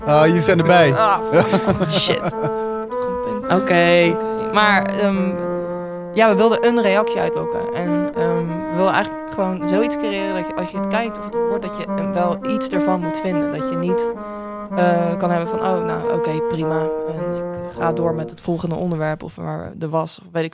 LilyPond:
\new Staff \with { instrumentName = "bassoon" } { \time 4/4 \tempo 4 = 105 a4 e4 a4 gis4 | a4 b4 c'4 a4 | g4 f2 ais4~ | ais4.~ ais16 d'8 ais8 dis'4~ dis'16~ |
dis'8. d'4 dis'4 g8 gis8 ais16~ | ais16 gis8 g4 c'8 d'8 dis'8 d'8 c'16~ | c'16 ais8 gis4 g4~ g16 a4 | ais4 dis4 f4 ais,4 | }